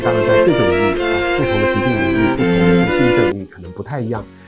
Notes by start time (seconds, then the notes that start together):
0.00 A3 F4 C5
0.47 A#3 A#4 D5
0.71 E5
0.94 A3 C5 F5
1.19 A#3
1.41 C4 G5
1.91 C3 E4
2.14 A#4
2.37 F3 C4 A4 F5
2.85 D4 F4 B4